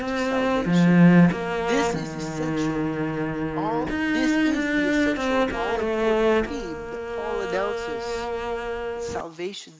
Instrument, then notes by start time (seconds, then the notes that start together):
cello
0.00 C4
0.65 F3
1.31 A#3
1.93 D#3
3.89 D#4
4.54 D4
5.16 C4
5.50 A#3
5.79 A3
6.45 A#3